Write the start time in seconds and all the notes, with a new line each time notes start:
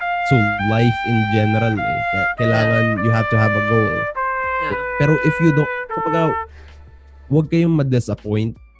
0.00 F5
0.58 G5
1.76 F5
2.37 D#5
2.96 D5
4.15 C5
4.71 B4
5.89 A4